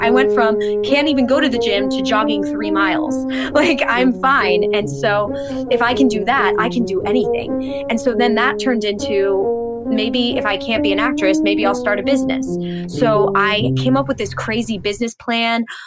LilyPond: \new Staff \with { instrumentName = "tuba" } { \time 4/4 \tempo 4 = 137 gis2 cis'4 c'8 ais8 | c'4 d'4 dis'4 c'4 | cis'4 fis4 gis4 cis4 | cis'8 c'8 ais8 gis8 fis8 gis8 f8 fis8 |
gis8 ais8 c'8 cis'4 gis4.~ | gis8 cis'4 ais4 c'4 cis'8~ | cis'8 d'4 dis'4 b4 c'8~ | c'8 f4 d8 g4 c4 | }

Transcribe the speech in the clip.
I went from can't even go to the gym to jogging three miles. Like I'm fine. And so if I can do that, I can do anything. And so then that turned into maybe if I can't be an actress, maybe I'll start a business. So I came up with this crazy business plan.